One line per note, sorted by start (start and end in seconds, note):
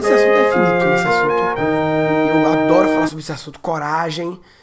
0.00 0.52 G#3
0.00 0.80 G#4
0.00 1.05 C5
0.00 0.51 D#5
0.51 1.05 F3
0.51 1.29 F5
0.80 1.05 G4
1.05 1.56 A#3
1.05 1.57 F4
1.05 3.09 A#4
1.29 1.54 G#5
1.55 2.06 D#3
1.55 3.09 D#4
1.55 3.09 G5
2.06 3.09 D#4